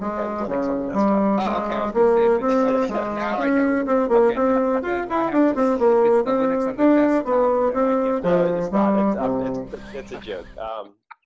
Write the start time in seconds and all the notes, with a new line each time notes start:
0.00 G#3
0.47 C#3
0.93 G3
1.44 G#3
1.93 A#3
2.40 C4
2.88 G#3
3.37 C#4
3.86 C4
4.08 A#3
4.35 C4
4.82 F4
5.09 E4
5.32 D4
5.54 C4
5.78 A#3
6.24 C4
6.77 D4
7.24 B3
7.73 C4
8.23 F3
8.70 G3
9.16 C3